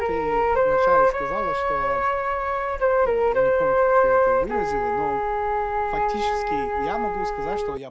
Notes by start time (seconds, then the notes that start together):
0.00 A#4
0.55 C5
1.12 C#5
2.80 C5
3.06 A#4
3.34 C5
4.48 G#4